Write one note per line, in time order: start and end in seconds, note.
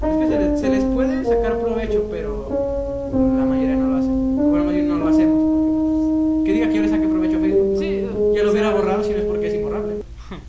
0.02 0.31 D#4
0.31 0.62 D4
0.62 1.24 C4
1.24 1.86 A#3
1.86 2.49 G#3
2.49 3.12 C#4
3.12 4.37 C4
4.37 4.99 D4
4.99 7.49 D#4
7.49 8.12 G3
8.12 10.00 G#3